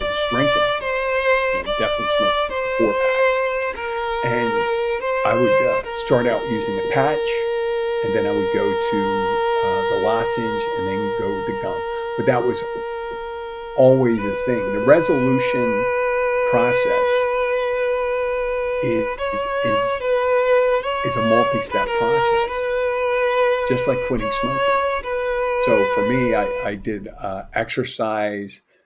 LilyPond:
\new Staff \with { instrumentName = "violin" } { \time 4/4 \tempo 4 = 72 d''4 c''4 d''4 c''4~ | c''8 ais'4. c''4 ais'4~ | ais'1~ | ais'1~ |
ais'4 b'2.~ | b'2. cis''4 | b'4 cis''4 b'16 ais'8. b'4~ | b'4 cis''4 b'2 | }